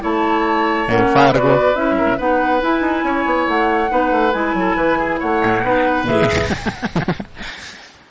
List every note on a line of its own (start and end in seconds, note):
0.00 0.88 A3
0.00 0.86 E4
0.00 1.30 C#5
0.00 0.89 A5
0.88 1.31 A#3
0.88 1.32 C#4
0.88 1.32 F#5
1.30 1.74 B3
1.30 1.74 F#4
1.30 1.94 B4
1.30 1.75 D5
1.74 2.18 C#4
1.74 2.17 E4
1.74 2.18 E5
1.97 2.17 A#4
2.17 2.62 B3
2.17 2.61 D#4
2.17 3.03 B4
2.17 2.61 F#5
2.61 3.88 E4
2.61 2.80 E4
2.61 3.48 G#5
2.80 3.02 D#4
3.03 3.24 C#4
3.03 3.91 C#5
3.25 3.47 B3
3.47 3.90 A3
3.47 4.32 F#5
3.88 4.11 B3
3.88 4.31 D#4
3.88 4.55 B4
4.11 4.33 A3
4.32 4.54 G#3
4.32 5.62 E4
4.32 5.18 G#5
4.54 4.75 F#3
4.54 4.76 A4
4.76 5.19 E3
4.76 4.98 B4
4.98 5.19 G#4
5.19 5.62 A3
5.19 5.62 C#5
5.19 6.06 F#5
5.62 6.04 B3
5.62 6.06 D#4
5.62 6.50 B4
6.04 6.47 E3
6.04 6.50 G#4
6.04 6.50 E5